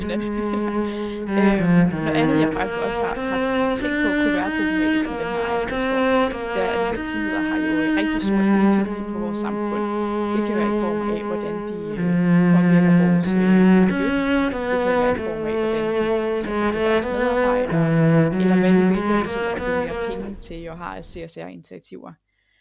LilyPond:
\new Staff \with { instrumentName = "cello" } { \time 4/4 \tempo 4 = 95 gis2 g8 f8 dis4 | ais4 c'4 d'4 dis'4 | ais4 c'4 ais4 dis'4~ | dis'4 g4 gis2~ |
gis2. f4~ | f4 fis4 cis'4 b4 | a2 gis8 a8 b4 | e4 fis4 gis8 ais8 b8 ais8 | }